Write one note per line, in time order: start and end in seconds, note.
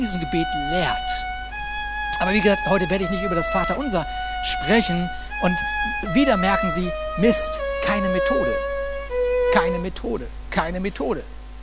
0.00 1.51 F#5
1.51 3.01 G#5
3.01 3.77 E5
3.80 5.29 F#5
5.29 6.05 G#5
6.05 6.81 E5
6.83 7.58 D#5
7.58 9.09 C#5
9.09 9.85 B4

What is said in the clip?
diesem Gebet lehrt. Aber wie gesagt, heute werde ich nicht über das Vaterunser sprechen. Und wieder merken Sie, Mist, keine Methode. Keine Methode, keine Methode.